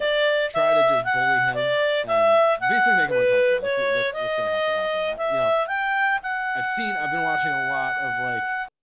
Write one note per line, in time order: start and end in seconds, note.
0.00 0.51 D5
0.53 1.04 E5
1.04 1.54 F#5
1.54 2.06 D5
2.07 2.59 E5
2.60 3.08 F#5
3.08 3.60 B4
3.62 4.13 C#5
4.13 5.16 D#5
5.17 5.67 E5
5.67 6.19 G5
6.22 8.68 F#5